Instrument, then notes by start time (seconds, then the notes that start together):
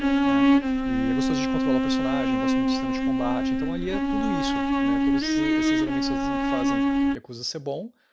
viola
0.00 C#4
0.61 C4
3.91 C#4
5.21 D#4
5.87 C#4